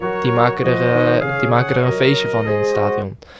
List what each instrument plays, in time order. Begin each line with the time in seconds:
0.00 tuba F#3, trombone F#4, horn A#4, trumpet C#5
0.61 tuba F3, horn C5, trumpet D#5
0.90 tuba D#3
1.19 tuba C#3, trombone G#4, horn C#5, trumpet F5
1.55 trumpet F#5
1.83 tuba F#3, trombone A#4, trumpet D#5
2.32 horn A#4
2.45 tuba G#3, trombone G#4, horn C5
2.73 trombone F#4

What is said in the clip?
die, maken er, eh, die maken er een feestje van in het stadion.